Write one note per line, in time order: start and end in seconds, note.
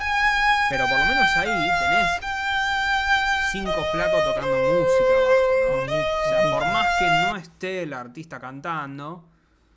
0.00 0.73 G#5
0.73 1.45 G5
1.45 2.18 F5
2.21 3.65 G5
3.65 4.38 D#5
4.41 5.87 C5
5.87 6.60 D#5
6.60 7.32 F5